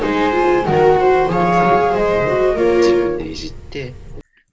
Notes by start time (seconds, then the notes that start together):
0.00 G#3 D#4 C5 G#5
0.32 F4
0.65 D#3 F#4 A#4 F#5
0.99 C5
1.28 F3 G#4 C#5 F5
1.63 F#3
1.91 G#3 C5 D#5
2.26 F#4
2.54 A#3 F4 A#4 C#5